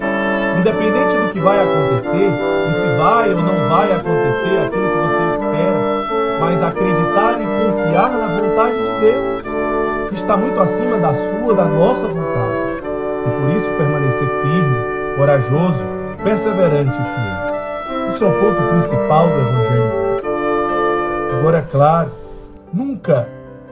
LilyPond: <<
  \new Staff \with { instrumentName = "oboe" } { \time 4/4 \tempo 4 = 89 a'4 d''4 e''4 f''4~ | f''4 e''4 c''4 d''4 | e''2 d''4 e''8 f''16 g''16 | f''8 e''4. d''4 a'4~ |
a'4 b'4 cis''4 d''4~ | d''1 | e''4 f''4 e''4 d''4 | e''2 d''2 | }
  \new Staff \with { instrumentName = "horn" } { \time 4/4 e'4 a'4 g'4 f'8 g'8 | a'4 ais'4 a'8 g'8 f'4 | ais'4 a'8 g'8 f'4 ais'4 | a'4. g'8 fis'4 a'4~ |
a'4 g'2 a'4~ | a'1~ | a'2. d''4~ | d''4 cis''4 a'2 | }
  \new Staff \with { instrumentName = "horn" } { \time 4/4 cis'4 d'4 cis'4 d'4~ | d'2 f'8 e'8 d'4~ | d'4 cis'4 d'2~ | d'4 cis'4 a4 d'4~ |
d'2 e'4 fis'4~ | fis'1 | cis'4 d'4. e'8 f'4 | ais'4 a'8 g'8 f'2 | }
  \new Staff \with { instrumentName = "bassoon" } { \time 4/4 g4 fis4 e4 d8 e8 | f8 d8 g4 a4 ais8 a8 | g4 a4 ais8 a8 g4 | a4 a,4 d4 fis4~ |
fis4 g8 fis8 e4 d4~ | d2. fis4 | a4 d'4. c'8 ais8 a8 | g4 a4 d2 | }
>>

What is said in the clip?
Independente do que vai acontecer, e se vai ou não vai acontecer aquilo que você espera, mas acreditar e confiar na vontade de Deus, que está muito acima da sua, da nossa vontade. E por isso permanecer firme, corajoso, perseverante e fiel. Isso é o ponto principal do Evangelho hoje. Agora, é claro, nunca